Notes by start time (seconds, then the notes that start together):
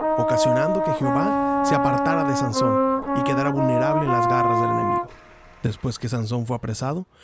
0.00 D#4
0.99 C#4
2.51 C4
3.05 C#4
3.55 D#4
4.05 F4